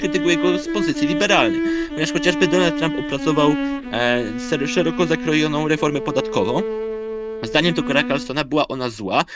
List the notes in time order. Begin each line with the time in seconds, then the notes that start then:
0.00 D4
0.65 E4
0.93 D4
1.27 E4
1.89 D4
3.17 C#4
3.83 B3
5.76 A3
7.64 B3